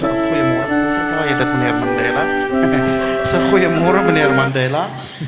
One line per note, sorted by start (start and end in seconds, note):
0.00 0.67 C#4
0.00 0.63 E4
0.00 1.82 A4
0.00 0.68 E5
0.63 2.47 D4
0.63 1.82 D4
0.63 1.84 F#5
1.82 2.49 B3
1.82 3.82 G4
1.82 2.50 G5
2.49 4.48 C4
2.49 3.83 C4
2.49 3.83 E5
3.82 4.18 G#3
3.82 4.16 G#4
3.82 4.48 F5
4.18 4.48 G3
4.18 4.48 A#4